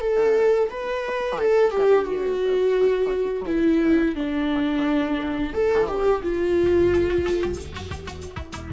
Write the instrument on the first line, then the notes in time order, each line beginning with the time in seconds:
viola
0.00 A4
0.70 B4
1.38 A4
1.71 G4
2.04 F#4
3.46 E4
4.15 D4
5.53 A4
5.87 G4
6.22 F4